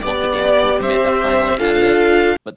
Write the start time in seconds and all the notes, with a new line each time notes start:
0.00 B3 G4 D5
0.80 C4 C5 E5
1.58 D4 F4 A4 F5